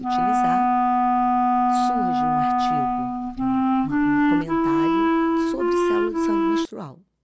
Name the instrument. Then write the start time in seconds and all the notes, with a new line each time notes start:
clarinet
0.00 B3
3.34 C4
3.87 D4
4.45 E4
5.56 F4
6.11 E4